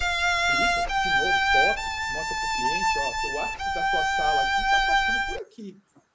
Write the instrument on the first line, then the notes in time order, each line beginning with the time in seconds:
violin
0.00 F5
0.88 G5
1.76 A5
3.58 G5